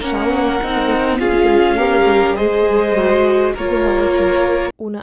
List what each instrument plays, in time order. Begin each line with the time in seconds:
0.00 cello A#3, viola C#4, violin A#4 F#5
0.62 cello C4, viola D#4
1.19 cello C#4, viola F4, violin G#4 F5
1.76 viola G4, violin A#4
2.35 cello G#3, viola G#4, violin C5 D#5
2.95 viola F#4
3.54 cello A#3, viola F4, violin A#4 C#5